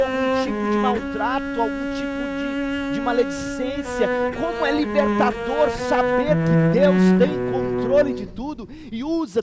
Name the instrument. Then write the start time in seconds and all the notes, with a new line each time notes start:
cello
0.00 C4
0.47 G#3
0.98 C#4
3.84 B3
4.34 A#3
4.83 G#3
5.31 A#3
5.78 B3
6.27 E3
6.76 F#3
7.26 B2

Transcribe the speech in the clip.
algum tipo de maltrato, algum tipo de, de maledicência, como é libertador saber que Deus tem controle de tudo e usa